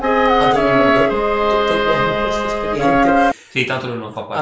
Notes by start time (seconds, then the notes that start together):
0.00 C4 G#4 D#5 G#5
0.28 F#5
0.55 C#4 C#5 E5
1.08 G#3 C5 D#5
2.76 C#4 C#5 F5
3.06 C5